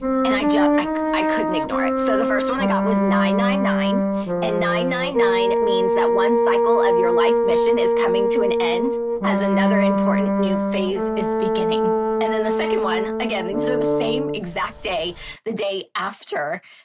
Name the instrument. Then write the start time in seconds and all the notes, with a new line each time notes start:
bassoon
0.00 C4
0.39 D4
0.82 D#4
1.69 C4
2.58 G3
4.25 F3
5.13 A#3
9.20 G3
10.93 A3
13.50 D3